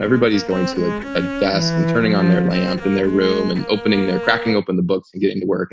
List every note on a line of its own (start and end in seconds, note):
0.02 0.28 G#3
0.28 0.51 A#3
0.51 0.76 C4
0.76 1.02 G#3
1.02 1.53 C#4
1.53 2.00 E3
2.00 2.51 F3
2.52 2.78 C4
2.78 3.04 A#3
3.05 3.56 G#3
3.58 4.58 A#3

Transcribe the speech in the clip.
Everybody's going to a, a, desk and turning on their lamp in their room and opening their cracking open the books and getting to work.